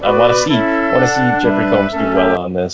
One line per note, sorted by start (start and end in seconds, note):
0.00 0.50 B3
0.00 0.45 F#4
0.00 0.48 B4
0.00 0.48 D5
0.45 0.96 C#4
0.45 0.93 E4
0.45 1.43 A4
0.45 0.97 E5
0.95 1.90 D4
0.95 1.42 D4
0.95 1.45 F#5
1.42 1.90 G3
1.42 1.92 B4
1.42 2.37 E5
1.91 2.37 A3
1.91 2.37 C#4
1.91 2.15 A4
2.15 2.37 G4